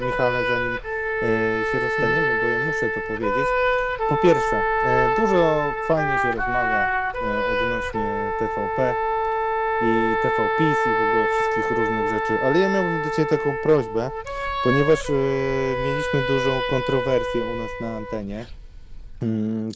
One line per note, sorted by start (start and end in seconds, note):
0.00 0.79 B4
0.83 3.20 A4
3.21 3.99 B4
3.99 5.95 A4
5.95 6.35 G4
6.37 7.13 F#4
7.13 7.92 B4
7.93 14.25 A4
14.25 15.04 C#5
15.04 18.20 B4